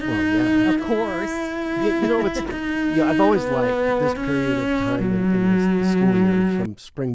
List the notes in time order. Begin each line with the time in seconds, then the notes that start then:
0.00 D#4
0.79 E4
2.51 D#4
3.33 B3
4.16 C#4
4.99 F#3